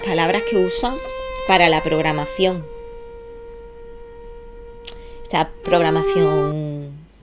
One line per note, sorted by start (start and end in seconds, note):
0.00 0.85 A#4
0.87 2.60 C5
2.60 5.64 A#4
5.64 6.51 G4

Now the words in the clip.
palabras que usan para la programación. Esta programación